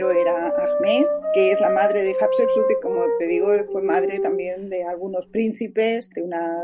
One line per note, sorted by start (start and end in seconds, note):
0.00 0.41 C5
0.41 1.22 D5
1.22 2.03 D#5
2.04 2.82 C5
2.82 3.22 A#4
3.25 3.66 G#4
3.66 4.47 G4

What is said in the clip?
era Ahmes, que es la madre de Hatshepsut y como te digo, fue madre también de algunos príncipes, de una